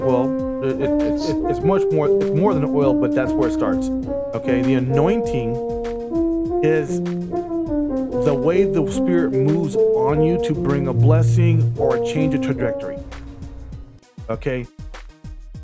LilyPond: \new Staff \with { instrumentName = "tuba" } { \time 4/4 \tempo 4 = 148 c'2 d'4 dis'8 f'8 | g'4 g4 c'4 d'4 | dis'4 c'4 cis'4 c'4 | ais2. e'4 |
f'4 f4 f'8 e'8 d'8 c'8 | b4 g4 c'4 g4 | a4 ais4 f4 ais,4~ | ais,4 ais4 c'4 cis'4 | }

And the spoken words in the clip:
Well, It, it, it's, it, it's much more. It's more than oil, but that's where it starts. Okay, the anointing is the way the spirit moves on you to bring a blessing or change a trajectory. Okay,